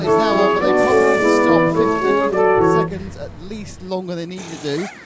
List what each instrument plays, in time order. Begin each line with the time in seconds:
0.00 tuba A3, horn E4, saxophone A4
0.06 trumpet C#5
0.30 tuba F#3, saxophone G#4
0.60 tuba B3, horn D4, saxophone F#4, trumpet D5
0.89 tuba A3, horn C#4
1.17 tuba G#3, horn B3, saxophone E4
1.45 tuba E3
1.74 tuba A3, horn A3, trumpet C#5
1.99 tuba G#3, horn C#4, saxophone F#4
2.17 saxophone G#4
2.29 tuba F#3, horn F#4, saxophone A4, trumpet D5
2.57 tuba E3, trumpet C#5